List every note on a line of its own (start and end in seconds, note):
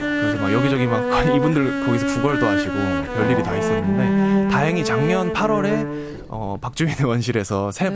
0.00 0.36 D4
0.36 0.74 C#4
0.76 1.53 B3
1.53 2.29 C#4
2.29 2.66 D4
2.66 3.05 C#4
3.06 3.44 B3
3.48 3.83 A3
3.83 4.59 G3
4.59 5.36 A3
5.36 6.13 D3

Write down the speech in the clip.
그래서 막 여기저기 막 이분들 거기서 구걸도 하시고 막 별일이 아. 다 있었는데 다행히 작년 8월에 어 박주민 의원실에서 새 네.